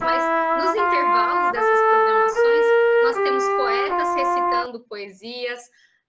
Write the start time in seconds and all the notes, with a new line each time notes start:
0.00 E4
0.77 F4
1.55 A4
2.35 A#4
3.15 G4
3.89 F4